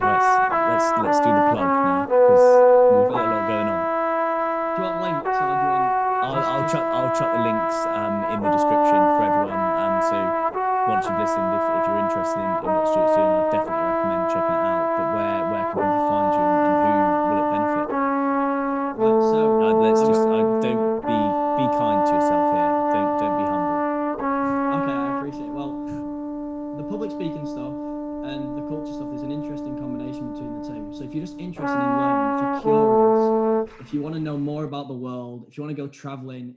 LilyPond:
\new Staff \with { instrumentName = "trombone" } { \time 4/4 \tempo 4 = 57 fis'8 e'8 d'8 cis'8 b4 e'4~ | e'4 fis'4 e'2 | d'4 e'4 fis'8 e'4. | dis'4 e'2 d'4~ |
d'4 cis'4 a2 | d'2. cis'4 | d'1~ | d'2 cis'4 a4 | }